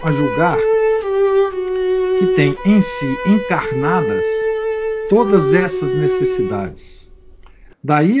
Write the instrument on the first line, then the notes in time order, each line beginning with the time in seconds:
viola
0.00 B4
0.51 A4
1.02 G4
1.51 F#4
2.56 B4
3.60 A4
5.15 G4
5.67 F#4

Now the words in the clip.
a julgar que têm em si encarnadas todas essas necessidades. Daí